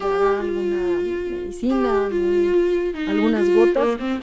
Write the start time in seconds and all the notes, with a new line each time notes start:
0.00 G4
0.39 F4
1.69 G4
2.10 F4
2.94 D#4
3.36 F4
3.76 A#3
3.99 C4